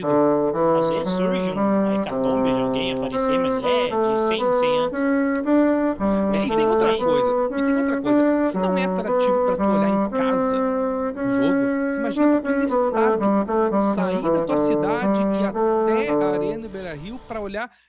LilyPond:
\new Staff \with { instrumentName = "bassoon" } { \time 4/4 \tempo 4 = 116 d4 e4 fis4 g4 | c2 c'4 b8 a8~ | a8 b4 cis'4 d'4 g8~ | g8 a4 b4 cis'4 d'8~ |
d'8 fis4 b4 g4 c'8~ | c'4. cis'2 d'8 | cis'8 b8 a8 g8 a8 g8 fis8 e8 | d4 g4 a4 d4 | }